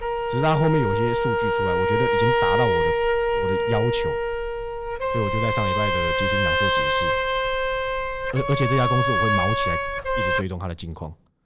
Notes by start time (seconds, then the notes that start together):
0.00 A#4
4.99 C5
8.34 C#5
10.04 C5